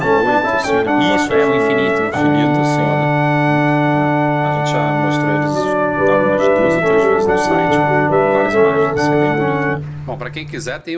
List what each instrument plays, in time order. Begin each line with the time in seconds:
0.00 tuba A3, trombone C#4, horn A4, trumpet A5
0.21 tuba B3, trombone D4
0.43 tuba C#4, trombone E4
0.63 tuba A3, trombone C#4, trumpet G5
0.84 trombone D4, tuba D4, trumpet F#5
1.27 tuba A3, trombone C#4, trumpet E5
2.12 tuba D3, trombone D4, trumpet F#5
5.52 tuba F#3, trumpet D5
5.97 tuba G3, horn B4
6.18 tuba F#3
6.38 tuba G3, trumpet E5
6.63 tuba E3
6.81 tuba A3, trombone C#4, horn A4
7.01 tuba G3
7.26 tuba F#3, trombone D4, trumpet F#5
7.45 tuba E3, horn G4
7.67 tuba D3, horn A4
7.87 horn F#4
8.08 tuba G3, horn B4, trumpet E5
8.51 tuba A3, trombone C#4, horn A4
8.95 tuba D3, trombone D4, trumpet F#5
9.37 trombone C#4